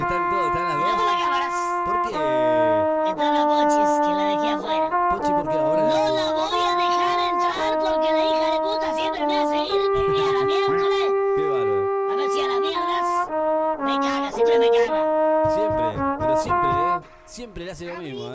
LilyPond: \new Staff \with { instrumentName = "trombone" } { \time 4/4 \tempo 4 = 113 f'1 | dis'2 d'2~ | d'8. dis'8 f'8 d'8 dis'4.~ dis'16~ | dis'16 f'2 dis'4.~ dis'16~ |
dis'4~ dis'16 d'4 g'4.~ g'16~ | g'1 | f'4 dis'4 cis'4 ais4 | dis'2 cis'8 dis'8 f'4 | }